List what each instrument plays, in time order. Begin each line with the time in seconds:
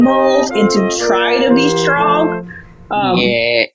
0.00 tuba C4, trombone D#4, horn G4, trumpet D#5
0.48 tuba A3, trombone C4, horn F4, trumpet F5
0.74 trumpet D#5
0.98 tuba A#3, trombone A#3, trumpet D5
1.47 tuba E3, horn G4, trumpet C5
1.95 tuba F3, trombone A3, horn F4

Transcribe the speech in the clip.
bold and to try to be strong. Um, yeah,